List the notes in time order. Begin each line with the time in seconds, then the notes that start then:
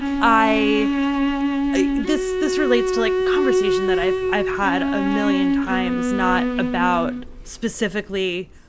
0.00 C#4
2.04 F#4
4.62 C#4
5.67 B3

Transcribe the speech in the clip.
I. this this relates to like conversation that I've I've had a million times, not about specifically